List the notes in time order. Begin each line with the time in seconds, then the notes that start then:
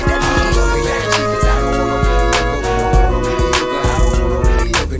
0.00 C#4 F4 G#4 C#5
0.25 C4
0.53 A#3 A#4
0.76 C#5
1.01 G#3 G#4 D#5
1.31 C5
1.54 C#4 C#5 F5
2.05 B3
2.56 A#3 F#4 F#5
3.07 B3 B4 D#5
4.12 B2
4.40 A4